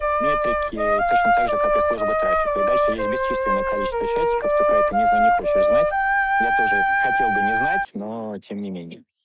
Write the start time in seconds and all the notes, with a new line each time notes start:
0.00 D5
0.76 D#5
0.98 F5
1.47 D5
1.97 D#5
2.45 D5
2.97 C5
3.91 A#4
4.42 D5
4.91 F5
5.42 D5
5.90 G5